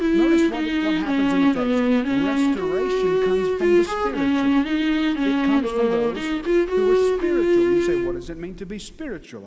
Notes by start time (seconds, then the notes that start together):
0.00 E4
0.53 D#4
1.04 C#4
1.54 B3
2.03 C#4
2.57 F#4
3.60 F4
3.87 G#4
4.13 C#4
4.64 D#4
5.15 C#4
5.62 A#3
6.16 D#4
6.45 F4
6.67 F#4
7.20 F4